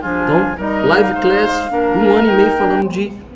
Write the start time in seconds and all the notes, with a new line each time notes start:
0.00 F3 D4 F4 G#5
0.56 G3 D#4 A#4 D#5
0.88 F5
1.14 G#3 C5
1.68 A#3 D4 A#4
2.25 D#3 D#4 G5
2.57 D4